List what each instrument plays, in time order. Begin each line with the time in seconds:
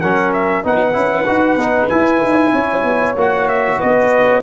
0.00 tuba F#3, trombone C#4, horn A#4, trumpet F#5
0.32 trumpet E5
0.63 tuba B3, trombone D#4, horn B4, trumpet F#5
0.92 tuba C#4, trombone E4
1.26 tuba D#4, trombone F#4
1.56 tuba B3, trombone D#4
1.89 trombone E4, tuba E4, trumpet G#5
2.22 tuba D#4
2.52 tuba C#4, horn C#5
2.83 tuba B3
3.16 tuba A#3, trombone F#4, trumpet F#5
3.48 trumpet E5
3.80 tuba B3, horn B4, trumpet D#5